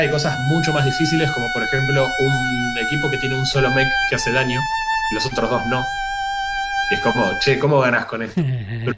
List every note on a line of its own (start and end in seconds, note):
0.00 3.53 F#5
3.55 4.11 G5
4.11 5.29 A5
5.30 7.65 G5